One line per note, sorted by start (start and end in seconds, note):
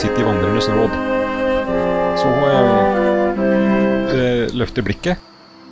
0.00 0.85 G#2
0.00 2.51 C4
0.00 1.67 D#4
0.00 0.86 G#4
0.85 1.67 G#3
0.85 1.66 C5
1.66 2.50 F3
1.66 2.51 G#4
1.66 3.32 D5
2.51 3.33 G3
2.51 3.34 B3
2.51 2.93 G4
2.93 3.35 F4
3.33 4.16 C3
3.33 4.17 G3
3.33 4.20 E4
3.33 4.20 C5